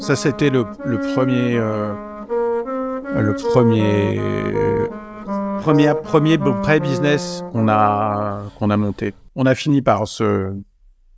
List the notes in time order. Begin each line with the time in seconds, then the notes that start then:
0.00 G#3
0.77 C#4
1.50 G#3
2.27 A#3
2.64 C4
3.02 C#4
3.42 A#3
3.77 F#3
4.15 G#3
4.51 A#3
4.89 G#3
5.25 G3
5.64 D#3
6.03 G#3
6.38 G3
6.77 F3
7.51 C#3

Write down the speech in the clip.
Ça, c'était le, le, premier, le premier, premier, premier vrai business qu'on a, qu'on a monté. On a fini par se,